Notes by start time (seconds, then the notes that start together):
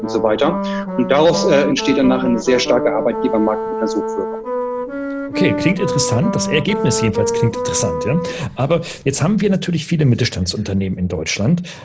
0.00 A2
0.42 G3
0.86 F#3
1.30 G3
1.77 A3
2.01 G3
2.20 F#3
2.44 E3
2.63 D3
3.09 A3
4.42 B3
4.86 C#4
5.31 D4
5.76 B3
6.20 G3
6.66 A3
7.13 A#3
7.51 B3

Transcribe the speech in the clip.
und so weiter. Und daraus äh, entsteht dann nachher eine sehr starke Arbeitgebermarke mit einer Sogwirkung. Okay, klingt interessant. Das Ergebnis jedenfalls klingt interessant, ja. Aber jetzt haben wir natürlich viele Mittelstandsunternehmen in Deutschland